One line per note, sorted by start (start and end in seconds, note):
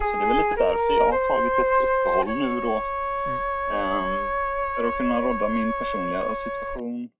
0.00 0.56 G#4
0.56 1.11 A#4
1.11 2.24 C5
2.25 6.78 C#5